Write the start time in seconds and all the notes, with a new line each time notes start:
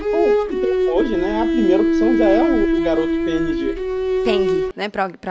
0.00 G#4
0.50 F#4
0.95 E4
3.76 F#4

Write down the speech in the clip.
Com o tempo hoje, né, a primeira opção já é o, o garoto PNG. Peng, né?